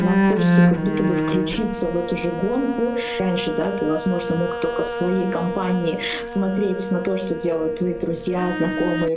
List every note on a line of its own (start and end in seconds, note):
0.00 0.36 G3
0.36 0.74 F3
0.75 1.51 D#3
1.55 8.37 A#3
8.37 9.08 D#4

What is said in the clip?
нам хочется как будто бы включиться в эту же гонку. Раньше, да, ты, возможно, мог только в своей компании смотреть смотреть на то, что делают твои друзья, знакомые,